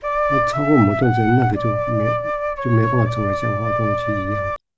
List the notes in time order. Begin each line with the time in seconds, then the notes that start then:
0.02 D5
0.52 E5
1.01 F#5
1.54 D5
2.56 C#5
3.05 D5